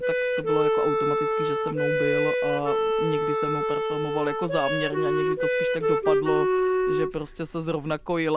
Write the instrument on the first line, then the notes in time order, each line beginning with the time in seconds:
clarinet
0.00 B4
0.44 A4
1.75 B4
2.63 A4
4.49 C#5
4.92 F#4
5.36 B4
5.80 A4
6.02 G4
6.22 F#4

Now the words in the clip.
tak to bylo jako automaticky, že se mnou byl a někdy se mnou performoval jako záměrně a někdy to spíš tak dopadlo, že prostě se zrovna kojil